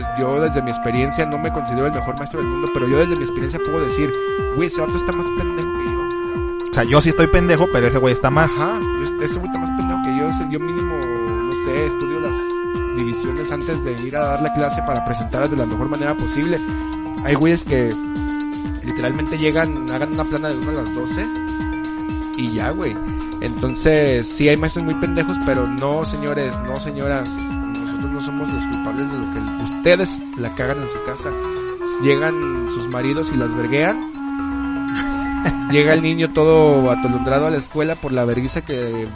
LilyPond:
\new Staff \with { instrumentName = "clarinet" } { \time 4/4 \tempo 4 = 51 ais2 f'4 g'4 | f'2 g'4 f'4 | c'4 f'2. | ais4 dis'2 d'4 |
dis'1~ | dis'4 cis'4 gis4 cis'4~ | cis'2 gis'8 fis'8 f'4 | dis'4 cis'2 c'4 | }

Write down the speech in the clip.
yo desde mi experiencia no me considero el mejor maestro del mundo, pero yo desde mi experiencia puedo decir, güey, ese vato está más pendejo que yo. O sea, yo sí estoy pendejo, pero ese güey está más. Ajá, yo, ese güey está más pendejo que yo. Yo mínimo, no sé, estudio las divisiones antes de ir a dar la clase para presentarlas de la mejor manera posible. Hay güeyes que literalmente llegan, hagan una plana de 1 a las 12 y ya, güey. Entonces, sí hay maestros muy pendejos, pero no, señores, no, señoras. Nosotros no somos los culpables de lo que ustedes la cagan en su casa. Llegan sus maridos y las verguean. Llega el niño todo atolondrado a la escuela por la vergüenza que